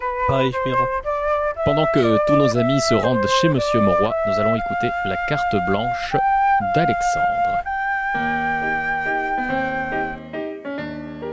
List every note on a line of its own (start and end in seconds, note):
0.00 0.51 B4
0.52 1.03 C5
1.04 1.55 D5
1.55 2.02 E5
2.02 2.53 D5
2.54 3.03 E5
3.03 3.54 C5
3.57 4.07 D5
4.09 4.56 E5
4.56 6.09 F5
6.10 6.60 G5
6.60 7.62 F5
7.64 10.18 G5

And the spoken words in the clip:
Pareil, je m'y rends. Pendant que tous nos amis se rendent chez Monsieur Moroy, nous allons écouter la carte blanche d'Alexandre.